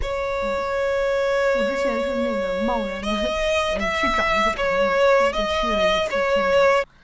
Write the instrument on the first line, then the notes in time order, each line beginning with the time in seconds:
violin
0.02 C#5
3.02 D#5
3.79 E5
4.57 C#5
5.32 D#5
6.10 C#5